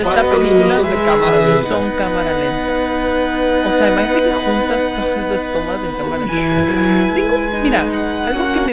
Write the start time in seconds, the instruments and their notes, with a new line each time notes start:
0.00 cello B3, viola F#4, violin B4 D#5
0.42 cello A#3
0.79 cello G#3, viola G#4, violin E5
1.23 cello E3
1.62 cello B3, viola D#4, violin F#5
6.27 cello E3, viola E4, violin G#5
6.68 cello F#3
7.10 cello G#3
7.52 viola D#4
7.93 violin F#5
8.31 cello A#3, viola C#4, violin F#4